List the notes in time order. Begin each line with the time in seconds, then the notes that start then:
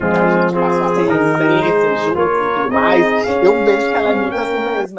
0.00 F3 G#3 C4 F4
0.52 C4 F4 G#4
0.83 G#4
1.08 D#3 D#4 A#4
1.38 G4
1.60 G#3 G#4 C5
2.14 A#3 F4 A#4 C#5
2.70 C4 D#4 G#4 D#5
3.23 C#4 F5
4.05 C4
4.31 A#3 A#4 G5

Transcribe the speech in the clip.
Porque a gente passou a adolescência Sim. juntos e tudo mais, eu vejo que ela é muito assim mesmo.